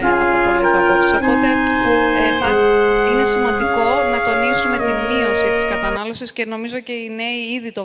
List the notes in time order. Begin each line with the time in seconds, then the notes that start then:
0.00 C#4 F4 G#4 F5
0.61 A#4 G5
1.19 C4 D#4 C5 G#5
1.83 A#3
2.41 G#3 G#4 F#5
3.59 C#4 C#5 F5
4.78 A#3 A#4 D#5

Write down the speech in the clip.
από πολλές απόψεις. Οπότε θα, είναι σημαντικό να τονίσουμε την μείωση της κατανάλωσης και νομίζω και οι νέοι ήδη το